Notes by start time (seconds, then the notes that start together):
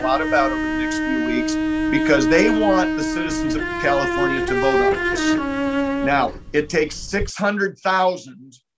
0.00 D#4
3.59 F4
4.48 G4
4.95 F4
5.16 D#4
5.37 C#4